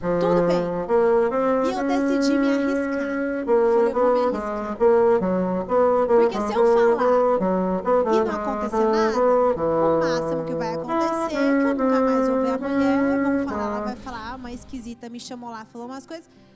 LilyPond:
\new Staff \with { instrumentName = "bassoon" } { \time 4/4 \tempo 4 = 138 f2 ais4 c'4 | cis'1 | ais4 b4 gis4 ais4 | fis4 b4 ais8 gis8 ais4 |
b4 fis4 b8 a8 gis4 | a4 b4 e2~ | e4 e'4 cis'4 c'4~ | c'4 cis'2 gis4 | }